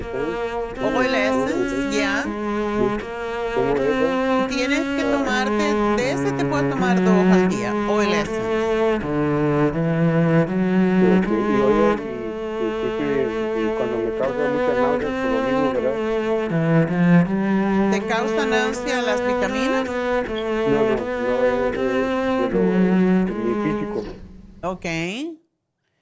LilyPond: \new Staff \with { instrumentName = "cello" } { \time 4/4 \tempo 4 = 80 ais4 c'4 cis'4 gis4 | ais4 c'4 cis'4 gis4 | cis4 fis4 gis4 a4 | d4 e4 fis4 gis4 |
a2. b4 | c'4 a4 e8 f8 g4 | a4 b4 c'8 b8 a4 | b4 c'4 fis4 gis4 | }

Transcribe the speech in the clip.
essence. Oil essence, ya. Tengo esa. Tienes que ah. tomarte, de ese te puedes tomar dos al día, oil essence. Ok, y oiga, y disculpe, cuando me causa muchas náuseas, por lo mismo, ¿verdad? ¿Te causa náusea las vitaminas? No, no, no, eh, eh, de lo, de mi físico. Ok. Eh,